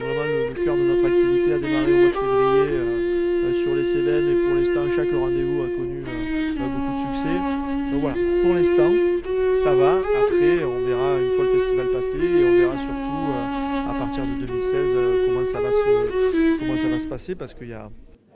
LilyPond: \new Staff \with { instrumentName = "viola" } { \time 4/4 \tempo 4 = 112 ais'4 f'2 dis'8 f'8 | g'4 f'2.~ | f'2.~ f'16 dis'8.~ | dis'16 cis'2. f'8.~ |
f'4~ f'16 fis'4. gis'8 f'8 fis'16~ | fis'2~ fis'8. f'4 cis'16~ | cis'2. fis'4~ | fis'4 gis'4 fis'8 e'8 dis'4 | }